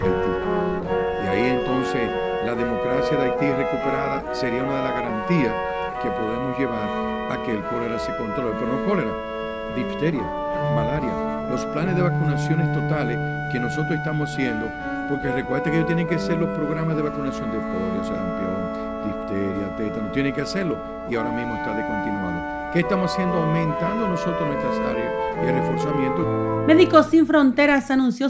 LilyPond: <<
  \new Staff \with { instrumentName = "clarinet" } { \time 4/4 \tempo 4 = 71 fis'4 cis''2 dis''4 | e''4 dis''4 cis''4 dis''4~ | dis''4 e''4 cis''2 | d''4 e''4 fis''2~ |
fis''2. e''4~ | e''1~ | e''4 fis''2 d''4 | e''8 d''8 c''4 b'8 a'4. | }
  \new Staff \with { instrumentName = "flute" } { \time 4/4 cis'4 fis'2. | gis'4 fis'8 gis'8 ais'4 b'4~ | b'2 a'2~ | a'1~ |
a'2 b'2 | a'1~ | a'2. b'4~ | b'4. a'8 gis'4 e'4 | }
  \new Staff \with { instrumentName = "trombone" } { \time 4/4 ais8 gis8 ais8 b8 cis'8 ais8 b4~ | b8 cis'8 dis'8 e'8 fis'2~ | fis'4 e'2. | d'4. cis'8 d'2~ |
d'1 | cis'1~ | cis'4 d'2 fis'4 | e'2 d'8 c'4. | }
  \new Staff \with { instrumentName = "double bass" } { \time 4/4 fis8 f8 fis8 gis8 ais8 fis8 b8 ais8 | gis8 ais8 b4 fis4 b4 | a4 gis4 a4. g8 | fis8 d8 a4 d2~ |
d4 d'8 cis'8 b8 a8 g4 | a1~ | a4 d'2 b8 a8 | gis4 a4 e4 a,4 | }
>>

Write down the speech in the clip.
Haití. Y ahí entonces la democracia de Haití recuperada sería una de las garantías que podemos llevar a que el cólera se controle. Pero no cólera, difteria, malaria, los planes de vacunaciones totales que nosotros estamos haciendo, porque recuerda que ellos tienen que hacer los programas de vacunación de polio, sarampión, difteria, tétano, tienen que hacerlo y ahora mismo está descontinuado. ¿Qué estamos haciendo? Aumentando nosotros nuestras áreas y el reforzamiento. Médicos Sin Fronteras anunció